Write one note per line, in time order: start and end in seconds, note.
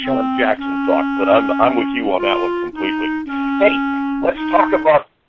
0.00 0.54 C4
0.57 2.16 C#4
2.16 2.70 F4
2.72 3.25 D#4
3.25 4.33 C#4
4.33 4.87 D#4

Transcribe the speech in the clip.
Sean Jackson talk, but I'm I'm with you on that one completely. Hey, let's talk about